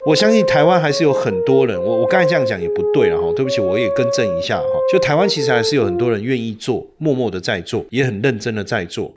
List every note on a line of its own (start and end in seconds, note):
0.00 0.86 C5
0.86 1.06 C#5
1.06 1.27 C5
1.28 1.70 A#4
1.72 2.57 C5
2.57 3.42 G#4
3.42 4.49 C#5
4.49 5.14 C5
5.15 5.35 A#4
5.35 5.77 A4
5.77 6.20 F4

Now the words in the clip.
我相信台湾还是有很多人，我我刚才这样讲也不对了哈，对不起，我也更正一下哈。就台湾其实还是有很多人愿意做，默默的在做，也很认真的在做。